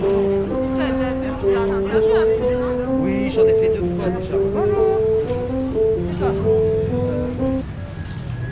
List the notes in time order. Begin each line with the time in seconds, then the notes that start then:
0.00 G3
0.49 C4
1.41 G3
1.91 A3
2.39 B3
2.85 C4
3.34 A3
3.79 F3
4.04 F#3
4.31 G3
4.51 G#3
4.76 A3
5.25 B3
5.48 C4
5.73 A3
5.95 F3
6.19 G3
6.42 A3
6.89 B3
7.38 C4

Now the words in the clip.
t'as déjà fait non Oui, j'en ai fait deux fois déjà. Bonjour. C'est toi. Euh,